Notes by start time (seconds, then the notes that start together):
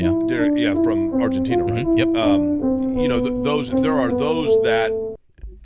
0.00 E4
0.36 D4
0.74 E4
1.11 C4
1.51 F4
1.83 E4
2.22 D4
2.61 C4
2.94 B3
3.71 C4
4.08 B3
4.44 A3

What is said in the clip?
Yeah, there, yeah, from Argentina, right? Mhm, yep. Um, you know, th- those there are those that